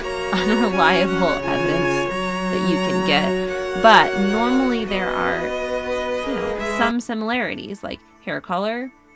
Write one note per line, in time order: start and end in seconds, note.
0.00 0.35 A#3
0.00 1.38 F#4
0.00 4.85 C#5
0.00 0.72 A#5
0.36 0.71 B3
0.71 1.36 C#4
0.71 1.06 G#5
1.07 1.41 F#5
1.36 2.05 C#3
1.36 2.09 G#5
1.43 2.12 F4
2.09 3.47 F#3
2.09 6.22 F#4
2.09 3.47 A#5
3.47 4.85 A#3
3.47 4.85 F#5
4.85 6.22 B3
4.85 6.91 B4
4.85 6.59 D#5
6.22 6.56 A#3
6.22 6.91 G#4
6.58 6.91 G#3
6.58 6.91 E5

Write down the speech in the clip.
unreliable evidence that you can get. But normally there are, you know, some similarities like hair color,